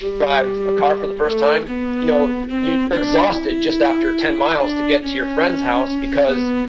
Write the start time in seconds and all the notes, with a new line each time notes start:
0.01 G3
1.23 A3
1.68 B3
2.49 C4
2.91 D4
3.30 E4
4.61 D4
5.02 C#4
6.27 B3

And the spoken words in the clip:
drive a car for the first time. You know, you're exhausted just after 10 miles to get to your friend's house because